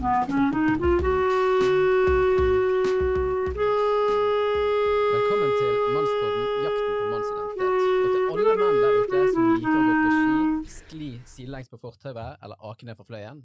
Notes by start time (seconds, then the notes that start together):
0.00 B3
0.27 C#4
0.51 D#4
0.79 F4
1.00 F#4
3.54 G#4
7.56 F#4
8.34 G#4
8.43 A4
8.55 G#4
9.07 F#4
9.32 E4
9.61 D#4